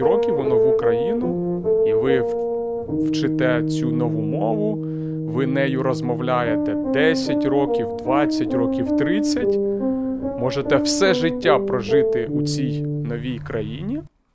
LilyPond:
\new Staff \with { instrumentName = "tuba" } { \time 4/4 \tempo 4 = 147 ais4 a4 ais4 f4 | a4 ais2 dis4~ | dis1~ | dis2.~ dis8. d'16~ |
d'8. c'4 d'4 ais4 dis'16~ | dis'8. c'4 d'4~ d'16 g4 | c'4 cis'4 d'4 b4 | g4 a4 d2 | }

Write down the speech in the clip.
років у нову країну, і ви вчите цю нову мову, ви нею розмовляєте 10 років, 20 років, 30, можете все життя прожити у цій новій країні,